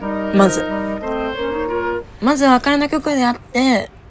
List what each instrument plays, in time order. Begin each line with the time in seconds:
0.00 bassoon G3, clarinet D#4, oboe A#4, flute D#5
0.36 bassoon F3
0.67 bassoon G3
0.99 bassoon A3, clarinet C4, oboe C5
1.31 bassoon A#3, flute C#5
1.38 clarinet C#4
1.51 clarinet D#4
1.67 clarinet F4, oboe A#4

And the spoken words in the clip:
まず。まず別れの曲であって